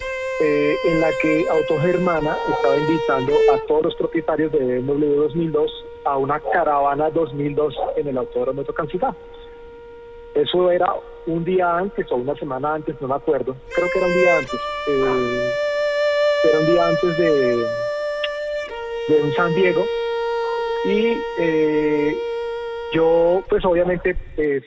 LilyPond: \new Staff \with { instrumentName = "violin" } { \time 4/4 \tempo 4 = 82 c''2. ais'4~ | ais'8 a'8 ais'2.~ | ais'1~ | ais'1~ |
ais'2~ ais'8. c''4 d''16~ | d''1~ | d''4. ais'2~ ais'8~ | ais'1 | }